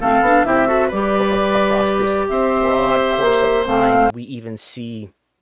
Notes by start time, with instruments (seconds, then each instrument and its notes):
0.00 bassoon A3, clarinet C4, oboe A4, flute F5
0.20 bassoon B3, clarinet D4
0.44 bassoon C4, clarinet E4, oboe G4, flute E5
0.66 clarinet F#4, oboe A4
0.87 bassoon G3, clarinet G4, oboe B4, flute D5
2.28 bassoon C4, oboe C5, flute E5
3.20 bassoon A#3
3.65 bassoon A3, clarinet C4, flute F5